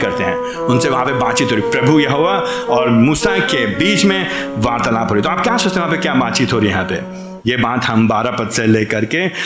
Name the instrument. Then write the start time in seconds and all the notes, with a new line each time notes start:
bassoon
0.00 B3
0.52 E3
1.07 B3
1.59 A#3
2.12 B3
2.65 A#3
2.90 G#3
3.19 A#3
3.45 C4
3.71 C#4
4.25 C#3
4.78 F#3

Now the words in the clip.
करते हैं। उनसे वहाँ पे बातचीत हो रही, प्रभु यह हुआ और मूसा के बीच में वार्तालाप हो रही। तो आप क्या सोचते हैं, वहाँ पे क्या बातचीत हो रही है यहाँ पे? ये बात हम बारह पद से लेकर के